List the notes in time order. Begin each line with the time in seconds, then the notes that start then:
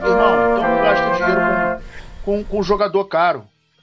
0.00 A#3 F4 D5
0.60 E3 G4 C5
1.19 F3 A3 F4